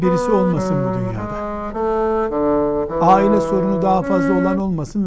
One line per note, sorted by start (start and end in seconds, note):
0.02 0.55 B3
0.55 1.12 F#3
1.17 1.73 G#3
1.73 2.29 A3
2.29 2.86 D3
2.88 3.99 E3
3.99 4.57 C#4